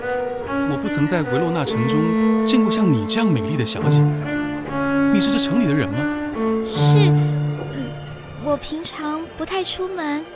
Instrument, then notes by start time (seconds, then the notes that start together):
double bass
0.00 B3
0.46 C#4
0.84 D4
1.24 B3
1.69 A3
3.82 D3
4.24 D4
4.68 C#4
5.92 D4
6.35 A3
6.76 D3